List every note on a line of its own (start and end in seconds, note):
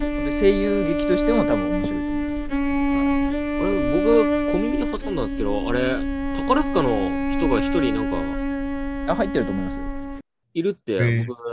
0.00 2.49 D4
2.49 3.31 C#4
3.31 4.98 D4
5.01 10.21 C#4